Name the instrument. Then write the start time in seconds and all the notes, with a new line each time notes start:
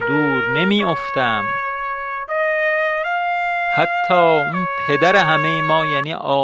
trumpet
0.00 A#4
0.79 C#5
2.28 D#5
3.04 F5
4.53 C#5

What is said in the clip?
دور نمی افتم حتی اون پدر همه ما یعنی